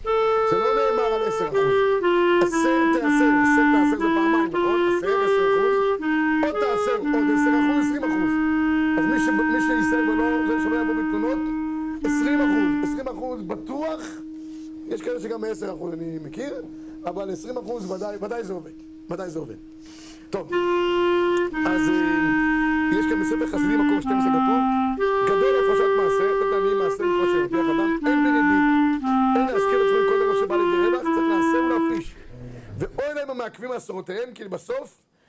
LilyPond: \new Staff \with { instrumentName = "clarinet" } { \time 4/4 \tempo 4 = 60 a'4. g'8 f'8 e'8 d'4 | e'8 f'8 g'4 dis'8 gis'8 d'4 | dis'1 | d'4 dis'2.~ |
dis'1~ | dis'8 f'4 dis'2 d'8 | c'4 g'2 f'8 e'8 | d'4 c'8 g'4 f'8 e'4 | }